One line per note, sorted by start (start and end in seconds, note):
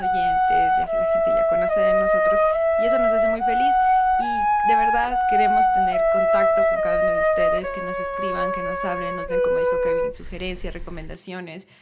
0.00 0.85 F#5
0.85 1.69 E5
1.69 2.52 D#5
2.52 3.36 E5
3.38 4.21 F#5
4.21 5.06 G#5
5.09 5.92 F#5
5.92 6.76 E5
6.76 7.60 D#5
7.62 9.28 C#5
9.28 10.13 B4